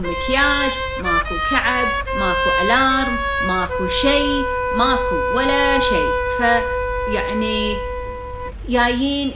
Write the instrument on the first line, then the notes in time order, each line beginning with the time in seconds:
oboe
0.03 C5
1.03 D5
1.24 D#5
1.62 C#5
2.05 C5
2.88 C#5
3.69 B4